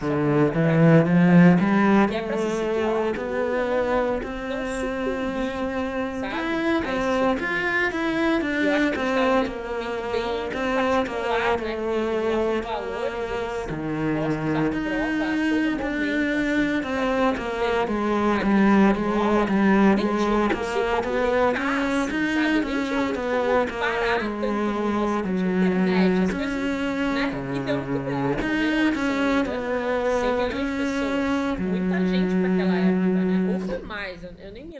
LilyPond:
\new Staff \with { instrumentName = "cello" } { \time 4/4 \tempo 4 = 57 d8 e8 f8 g8 a4 b4 | c'2 e'8 c'8 f'8 e'8 | d'8 c'8 ais4 c'8 ais8 a4 | ais4 dis4 dis'4 d'4 |
c'8 ais8 gis8 g8 gis8 g8 gis8 ais8 | b8 cis'8 dis'8 cis'8 b8 ais8 gis4 | fis4 cis'4 cis4 dis'8 cis'8 | b4 cis'4 fis2 | }